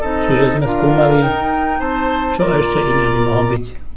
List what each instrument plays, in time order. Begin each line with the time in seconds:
0.00 bassoon C4, clarinet D#4, oboe A4, flute D#5
0.61 bassoon D4, clarinet F4, oboe A#4, flute F5
1.17 clarinet D#4, bassoon D#4, flute G5
1.79 bassoon C4, oboe C5, flute A5
2.38 bassoon A#3, clarinet F4, oboe D5, flute A#5